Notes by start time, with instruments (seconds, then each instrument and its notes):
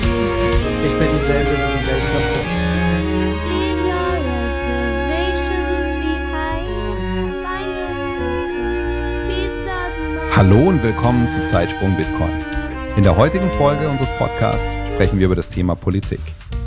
0.00 cello A#3, viola F4, violin A#4 C#5
0.59 cello C4, viola D#4, violin G#4 D#5
1.21 viola C#4, cello C#4, violin F5
1.82 cello A#3, violin A#4 F#5
2.43 cello F3, viola G#4, violin C#5 G#5
3.04 cello F#3, violin A#5
3.31 cello G#3
3.63 cello A#3, viola F#4
3.92 cello C4
4.22 cello C#4, viola F4, violin G#5
6.66 cello G#3, viola F#4, violin A#5
6.97 cello F#3
7.24 cello C#4, violin G#5
7.58 violin D#5
7.86 viola F4, violin C#5
8.17 violin B4
8.49 cello D4, violin A#4
9.68 viola D#4, cello D#4, violin G5
10.91 cello D#3
11.49 cello D#4
12.40 cello D4
12.72 cello C4, violin C5
13.02 cello A#3
13.31 cello G#3, violin F5
13.92 cello A#3, violin A#4
14.57 viola D4
14.86 violin G#4